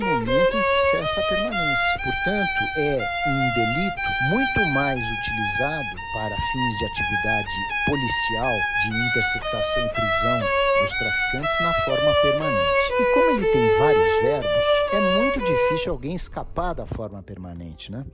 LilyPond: \new Staff \with { instrumentName = "violin" } { \time 4/4 \tempo 4 = 121 ais'8 c''8 cis''4 dis''4 f''4 | g''2 f''2 | g''2 gis''2 | ais''2 gis''4 ais''8 gis''8 |
ais''4 gis''4 fis''4 dis''4 | e''4 cis''4 fis''4 e''4 | d''4 cis''4 b'4 a'4~ | a'4 d''4 cis''4 b'4 | }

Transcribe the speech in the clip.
momento em que cessa a permanência. Portanto, é um delito muito mais utilizado para fins de atividade policial, de interceptação e prisão dos traficantes na forma permanente. E como ele tem vários verbos, é muito difícil alguém escapar da forma permanente, né?